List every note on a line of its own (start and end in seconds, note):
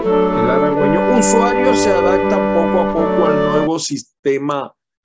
0.00 0.77 F#3
0.00 0.73 A3
0.00 3.67 D4
0.00 0.75 A4
0.75 2.95 G3
0.75 1.50 G3
0.75 2.94 B4
1.50 2.21 G2
2.21 2.94 G3
2.95 3.67 F#3
2.95 3.67 A3
2.95 3.67 D5